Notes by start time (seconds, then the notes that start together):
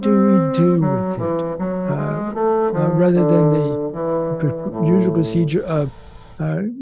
0.00 C4
0.80 F#3
1.17 E3
1.58 F#3
1.95 G#3
2.34 A3
2.71 F3
3.14 D3
3.92 E3
4.70 A2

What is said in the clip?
do we do with it? Uh, uh, rather than the usual procedure of uh,